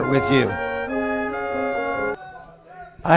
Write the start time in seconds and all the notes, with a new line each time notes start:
0.00 C#4 F4 G#4 F5
0.45 A#3 A#4 C#5 G5
0.87 C4 G#4 D#5 G#5
1.28 C#4 C#5 F5
1.52 C4
1.74 A#3 C#4
1.92 G#3 C5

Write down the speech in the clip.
it with you. I